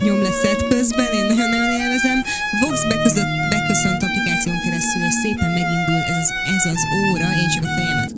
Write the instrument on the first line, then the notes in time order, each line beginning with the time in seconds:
violin
0.00 C#5
0.91 D#5
1.36 F5
1.78 G5
2.24 G#5
2.69 D#5
3.15 F5
4.01 G5
4.47 G#5
5.37 F5
6.27 F#5
6.74 A5
7.15 G#5
7.64 F#5